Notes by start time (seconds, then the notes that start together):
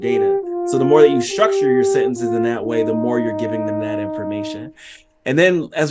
0.00 G4
0.42 F4
1.29 G4
2.14 F4
2.59 D#4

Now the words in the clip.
data so the more that you structure your sentences in that way, the more you're giving them that information. And then, as